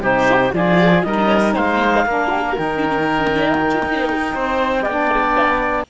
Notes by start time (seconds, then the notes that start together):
0.00 C3 D#4 G4 C5
0.53 F3 F4 G#4 D5
1.02 G3 D#4 A#4 D#5
1.54 G#3 C5 F5
2.05 A#3 D4 A#4
2.55 D#3 D#4 G5
3.84 D#4
4.34 C4 C5
4.83 B3 D4 D5